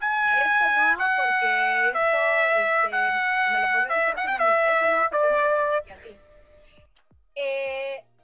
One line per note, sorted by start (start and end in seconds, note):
0.00 0.98 G#5
0.98 1.93 F#5
1.93 2.91 E5
2.91 3.88 F#5
3.88 4.13 E5
4.16 4.27 F#5
4.27 4.39 G5
4.39 5.12 E5
5.12 5.85 D5